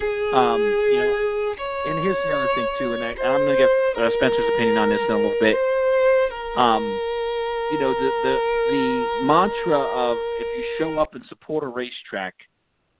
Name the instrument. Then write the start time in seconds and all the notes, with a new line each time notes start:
violin
0.00 G#4
1.57 C#5
3.17 C5
3.94 A#4
5.51 C5
6.30 A#4